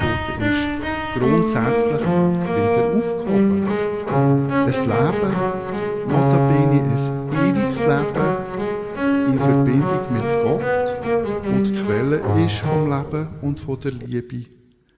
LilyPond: \new Staff \with { instrumentName = "double bass" } { \time 4/4 \tempo 4 = 147 dis'4 d'4 dis'4 a4 | ais4 f4 ais2 | g4 gis4 cis4 cis'8 c'8 | ais8 gis8 fis4 gis4 cis4~ |
cis2 cis'8 c'8 ais8 gis8 | fis4 gis4 cis'4 cis4 | fis4 ais4 b4 ais8 gis8 | g4 gis4 gis,4 dis4 | }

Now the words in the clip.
wurde, ist, grundsätzlich wieder aufgehoben. Ein Leben, notabene ein ewiges Leben in Verbindung mit Gott, wo die Quelle ist vom Leben und von der Liebe